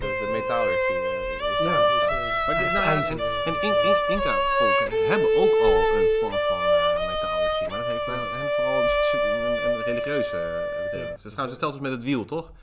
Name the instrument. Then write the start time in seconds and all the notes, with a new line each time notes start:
violin
0.01 C5
1.39 D5
2.08 E5
3.18 D5
4.17 C#5
4.90 A4
6.31 D5
6.96 D#5
7.69 D5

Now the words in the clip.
eh, de metaalurgie is Ja, daar dus, ontstaan. maar dit, echt nou, ijzer, en, en ijzer. In- In- Inca-volken hebben ook al een vorm van eh metaalurgie. Maar dat heeft bij hen vooral een, soort, een, een religieuze betekenis. Ja, dat is dus, trouwens hetzelfde met het wiel, toch?